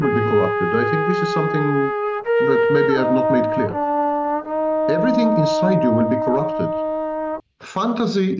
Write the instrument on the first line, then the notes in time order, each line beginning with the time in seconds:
trombone
0.01 G#4
2.24 A#4
2.96 D#4
3.70 D4
4.44 D#4